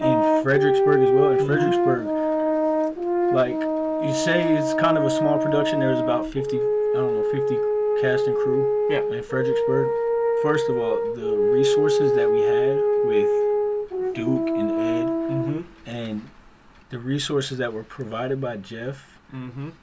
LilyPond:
\new Staff \with { instrumentName = "horn" } { \time 4/4 \tempo 4 = 123 dis'4 g'2 f'4 | dis'2 f'4 dis'4~ | dis'1~ | dis'4 gis'2.~ |
gis'2. ais'4~ | ais'2. gis'4~ | gis'1~ | gis'8 fis'8 e'2. | }